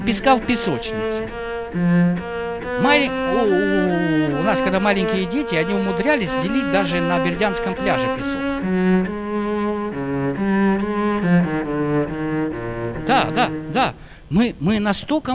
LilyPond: \new Staff \with { instrumentName = "cello" } { \time 4/4 \tempo 4 = 139 g8 a8 ais4 a4 ais4 | f4 ais4 b4 c'4 | d'4 dis'4 c'4 ais8 a8 | ais2~ ais8 c'8 cis'4 |
c'4 ais4 c'4 cis'4 | fis4 gis2 cis4 | g4 gis4 f8 dis8 d4 | dis4 ais,4 dis2 | }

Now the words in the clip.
песка в песочнице. Мали... У, у нас, когда маленькие дети, они умудрялись делить даже на Бердянском пляже песок. Да, да, да. Мы, мы настолько